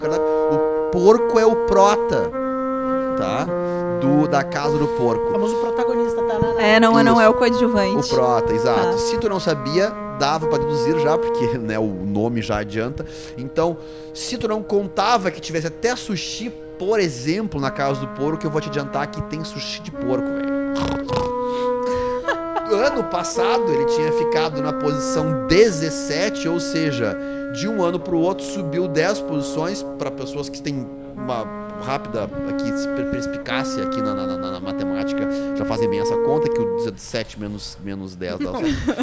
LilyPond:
\new Staff \with { instrumentName = "bassoon" } { \time 4/4 \tempo 4 = 52 dis4 ais4 c'4 f4 | ais2 b4 ais4 | gis4 ais4 dis2~ | dis2.~ dis16 gis8.~ |
gis4~ gis16 cis'4 b4 e'8.~ | e'16 ais4 c'4 cis'4.~ cis'16~ | cis'16 cis2~ cis8. gis4 | cis'4 c'4 cis'4 ais4 | }